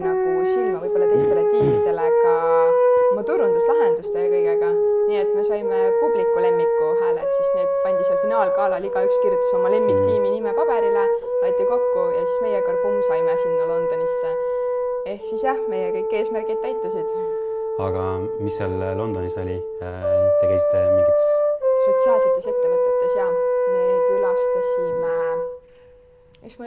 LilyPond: \new Staff \with { instrumentName = "horn" } { \time 4/4 \tempo 4 = 75 fis'4 gis'4. ais'8 b'4 | ais'4 gis'2 ais'4~ | ais'4 cis''2 b'4~ | b'4 ais'4 b'2~ |
b'2. a'4~ | a'1~ | a'4 d''2 c''4 | b'1 | }